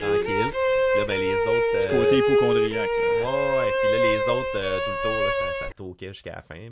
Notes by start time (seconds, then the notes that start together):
0.00 G#4
0.24 A#4
0.53 C5
1.07 A#4
1.88 G#4
2.71 A#4
3.25 C5
4.60 C#5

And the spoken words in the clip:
tranquille. Puis là, ben, les autres. Euh, côté hypochondriaque. Là. Ouais, ouais. Puis là, les autres, euh, tout le tour, là, ça, ça toquait jusqu'à la fin.